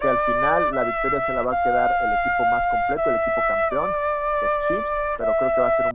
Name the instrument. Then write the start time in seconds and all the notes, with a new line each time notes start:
flute
0.00 D5
0.72 E5
1.50 F5
2.96 E5
3.70 D5
5.20 E5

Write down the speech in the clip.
que al final la victoria se la va a quedar el equipo más completo, el equipo campeón, los Chiefs, pero creo que va a ser un